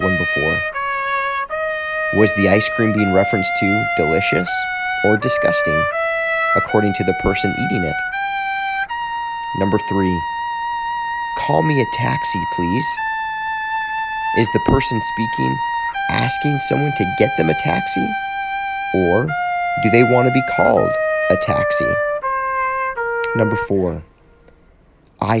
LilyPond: \new Staff \with { instrumentName = "trumpet" } { \time 4/4 \tempo 4 = 81 dis''4 cis''4 dis''2 | f''2 fis''4 d''4 | e''4 fis''2 g''4 | ais''1~ |
ais''4. a''2 ais''8~ | ais''4. g''2~ g''8~ | g''2 f''2 | dis''4 d''4 c''4 ais'4 | }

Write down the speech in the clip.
one before. Was the ice cream being referenced to delicious or disgusting, according to the person eating it? Number three, call me a taxi, please. Is the person speaking asking someone to get them a taxi? Or do they want to be called a taxi? Number four, I